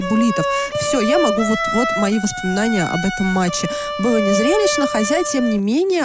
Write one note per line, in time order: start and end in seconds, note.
0.00 0.70 C#5
0.71 1.38 D5
1.38 2.07 E5
2.11 3.47 F#5
3.47 5.57 D5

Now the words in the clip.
булитов. Все, я могу, вот, вот мои воспоминания об этом матче. Было незрелищно, хотя, тем не менее,